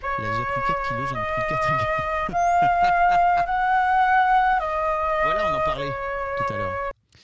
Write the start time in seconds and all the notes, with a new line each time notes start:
0.02 C#5
1.14 D#5
2.31 F5
3.46 F#5
4.59 D#5
5.76 C#5